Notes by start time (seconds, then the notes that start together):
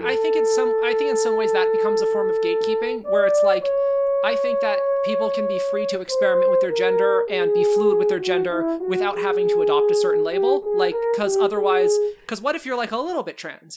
0.00 A4
3.04 D5
3.61 C#5
6.08 C5
6.69 A#4
7.27 G#4
8.18 F#4
8.50 E4
8.79 F#4
9.11 G#4
10.31 G4
10.62 G#4
10.91 A#4
11.22 G4
11.53 G#4